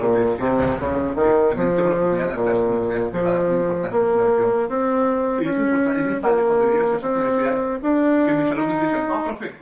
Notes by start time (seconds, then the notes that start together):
0.00 A#2
0.39 C3
0.80 C#3
1.15 D#3
1.55 F3
2.33 A#2
3.12 F3
3.91 A#3
4.69 C4
5.43 C#4
6.22 A#3
7.01 C4
7.82 D4
8.55 D#4